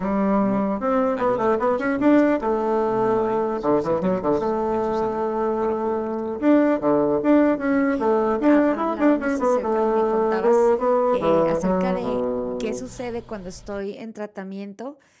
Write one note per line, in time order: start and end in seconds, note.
0.00 0.79 G3
0.79 1.18 C4
1.18 1.37 B3
1.37 1.57 A3
1.59 1.78 B3
1.78 1.98 C#4
1.99 2.39 D4
2.40 3.60 A3
3.61 3.81 D3
3.83 4.01 E3
4.01 4.21 F#3
4.22 4.39 D3
4.39 6.39 A3
6.40 6.80 D4
6.80 7.20 D3
7.22 7.57 D4
7.57 7.97 C#4
7.99 8.39 A3
8.40 8.76 D4
8.76 8.96 E4
8.99 9.19 D4
9.19 9.38 C#4
9.38 9.58 B3
9.62 10.41 A3
10.41 10.78 A#3
10.78 11.18 B3
11.20 11.60 E3
11.61 11.99 F#3
11.99 12.79 B2